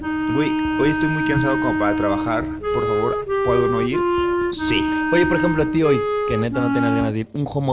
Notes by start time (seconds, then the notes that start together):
0.00 D#4
2.60 G#4
3.26 G4
3.89 F4
4.55 D#4
5.80 G#4
6.50 C#4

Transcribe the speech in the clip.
güey, hoy estoy muy cansado como para trabajar, por favor, ¿puedo no ir? Sí. Oye, por ejemplo, a ti hoy, que neta no tenías ganas de ir, ¿un home